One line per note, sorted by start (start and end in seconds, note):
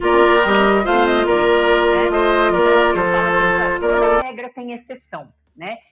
0.00 0.44 A#3
0.00 0.39 F4
0.00 0.84 A#4
0.00 0.44 D5
0.44 0.86 G3
0.44 0.83 G4
0.44 0.85 D#5
0.83 1.25 A3
0.83 4.21 F4
0.83 1.26 C5
0.83 1.06 F5
1.06 1.27 D#5
1.25 2.09 A#3
1.25 2.11 A#4
1.25 2.10 D5
2.09 2.51 A3
2.09 2.52 C5
2.09 2.52 D#5
2.52 2.94 A#3
2.52 2.94 A#4
2.52 2.94 D5
2.94 3.79 F3
2.94 3.80 A4
2.94 3.78 C5
3.81 4.22 A#3
3.81 4.00 A#4
3.81 4.22 D5
4.00 4.22 A4